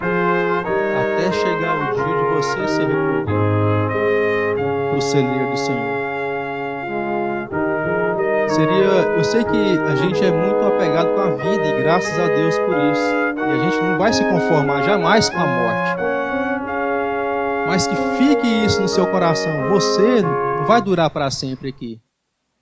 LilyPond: <<
  \new Staff \with { instrumentName = "trumpet" } { \time 4/4 \tempo 4 = 92 c''4 cis''4 c''4 ais'4~ | ais'4 gis'4 dis''4 f''4~ | f''2.~ f''8 ais'8~ | ais'8 dis''8 cis''8 b'4 ais'4 gis'8~ |
gis'4. dis''2 f''8~ | f''8 fis''4 gis''8 fis''8 f''8 fis''8 gis''8~ | gis''8 fis''4 f''2~ f''8~ | f''4 dis''2 cis''4 | }
  \new Staff \with { instrumentName = "horn" } { \time 4/4 gis'4 ais'4. gis'4. | g'4 dis'4 gis'2~ | gis'2~ gis'8 f'4 g'8 | gis'8 ais'4. gis'4 g'8 dis'8~ |
dis'4. ais'4 b'4.~ | b'8 ais'4 gis'2 cis''8~ | cis''4. gis'2~ gis'8 | ais'2 gis'2 | }
  \new Staff \with { instrumentName = "trombone" } { \time 4/4 f'4 dis'4. f'16 fis'16 f'4 | dis'8 cis'8 c'2 cis'4~ | cis'2~ cis'8 gis4 dis'8~ | dis'2.~ dis'16 cis'16 b8~ |
b4. dis'4 gis'4.~ | gis'8 fis'4 dis'4 cis'8 dis'8 f'8~ | f'8 cis'2.~ cis'8~ | cis'2 c'4 f'4 | }
  \new Staff \with { instrumentName = "tuba" } { \time 4/4 f4 g4 gis4 cis4 | dis4 gis,4 gis4 cis4~ | cis2.~ cis8 dis8 | f8 g8 dis8 gis4 dis4 gis8~ |
gis4. g4 gis4 d'8~ | d'8 dis'4 c'4 cis'4 f8~ | f8 ais8 c'8 cis'2 c'8 | ais8 gis8 fis4 gis4 cis4 | }
>>